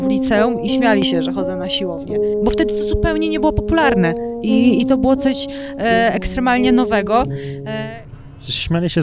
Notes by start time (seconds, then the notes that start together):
0.00 C4
0.35 A#3
0.67 C4
1.37 C#4
2.08 G#3
3.79 A#3
4.48 C4
5.15 C#4
5.88 F#3
6.56 G#3
7.24 C#3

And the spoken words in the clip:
w liceum i śmiali się, że chodzę na siłownię. Bo wtedy to zupełnie nie było popularne i, i to było coś e, ekstremalnie nowego. E. Śmiali się